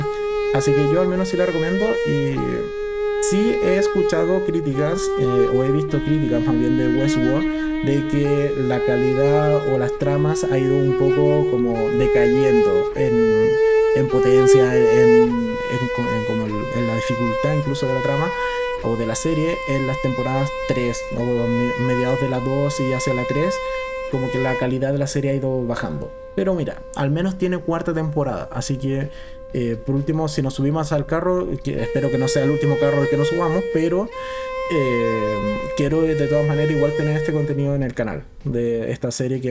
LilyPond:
\new Staff \with { instrumentName = "viola" } { \time 4/4 \tempo 4 = 51 gis'4 ais'4 gis'2 | g'4 dis'2 gis'4~ | gis'8 fis'4. gis'4 a'4 | g'8 a'8 b'4 c''4 b'4 |
c''2 b'4 c''4~ | c''8 b'8 c''2.~ | c''2. ais'4~ | ais'4 c''4. ais'4. | }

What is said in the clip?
Así que yo al menos sí la recomiendo y sí he escuchado críticas, eh, o he visto críticas más bien de Westworld, de que la calidad o las tramas ha ido un poco como decayendo en, potencia, en, como en la dificultad incluso de la trama o de la serie en las temporadas 3 o mediados de la 2 y hacia la 3, como que la calidad de la serie ha ido bajando. Pero mira, al menos tiene cuarta temporada. Así que, eh, por último, si nos subimos al carro, que espero que no sea el último carro al que nos subamos, pero eh, quiero de todas maneras igual tener este contenido en el canal de esta serie que